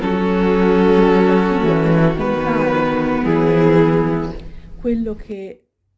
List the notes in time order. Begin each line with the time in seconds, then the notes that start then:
0.00 F#3 C#4 F#4 A4
1.63 E3
2.14 D#3 B3 B4
3.23 E3 E4 G#4